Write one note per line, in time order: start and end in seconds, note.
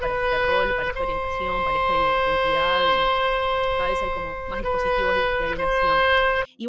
0.00 0.92 B4
0.94 4.63 C5
4.63 5.56 B4
5.58 6.45 C5